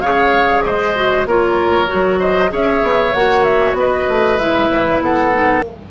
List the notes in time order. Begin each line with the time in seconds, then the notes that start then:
0.00 C#3 G#4 C#5 F5
0.64 G#3 C5 D#5
0.95 F#4
1.25 A#3 F4 A#4 C#5
1.87 F#4
1.93 F#3
2.19 C5 D#5
2.48 C#4 G#4 C#5 E5
2.82 B3
3.13 A#3 F#4 F#5
3.43 E5
3.73 B3 B4 D#5
4.08 A3
4.38 G#3 E4 E5
4.71 E3
5.00 B3 A4 F#5
5.32 D#4